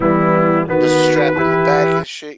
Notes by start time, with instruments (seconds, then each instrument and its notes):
0.00 tuba E3, trombone G3, horn B3, trumpet E4
0.66 tuba D#3, trombone B3, horn F#4, trumpet B4
1.35 tuba E3, trombone E4, horn G4